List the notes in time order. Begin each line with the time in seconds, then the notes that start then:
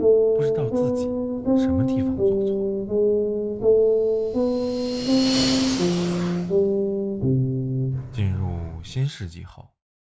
0.00 A3
0.71 B3
1.45 C4
2.17 G3
2.88 G#3
3.61 A3
4.34 B3
5.06 C4
5.78 F3
6.49 G3
7.22 C3